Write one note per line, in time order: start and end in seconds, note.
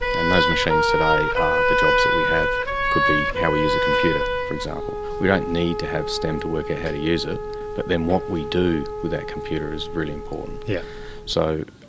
0.01 0.67 B4
0.68 1.34 A#4
1.34 2.65 B4
2.65 3.32 C#5
3.34 4.67 B4
4.67 11.33 G#4